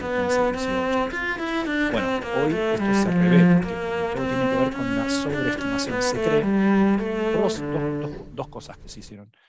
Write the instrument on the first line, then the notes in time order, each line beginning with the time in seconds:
cello
0.00 B3
0.54 C4
1.11 F4
1.39 E4
1.65 D4
1.94 C4
2.22 A#3
2.51 A3
2.79 G3
3.06 F3
3.63 A#3
4.17 C4
4.72 C#4
5.33 D4
5.58 C#4
5.89 B3
6.15 A3
6.42 G3
6.98 A3
7.56 D3